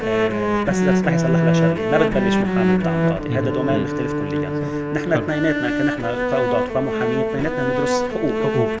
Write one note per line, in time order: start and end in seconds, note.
0.00 0.31 A3
0.31 0.66 G#3
0.68 1.03 F#3
1.06 1.76 E3
1.76 2.11 A3
2.13 2.45 G3
2.45 2.80 F#3
2.82 3.17 E3
3.18 5.28 D3
5.28 5.99 D4
6.00 6.68 B3
6.68 7.39 A3
7.44 8.10 B3
8.10 8.79 A3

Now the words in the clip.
بس إذا تسمحي صلح لك شغلة ما بتبلش محامي وبتعمل قاضي. هذا دومين مختلف كليا. نحن. اثنيناتنا كنحن قضاة ومحامين اثنيناتنا بندرس حقوق. حقوق.